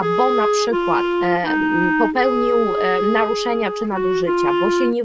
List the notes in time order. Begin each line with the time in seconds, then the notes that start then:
0.00 G#4
0.70 F4
1.43 D#4
2.13 G#4
3.91 F#4
4.24 F4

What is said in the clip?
mhm. bo na przykład e, popełnił e, naruszenia czy nadużycia, bo się nie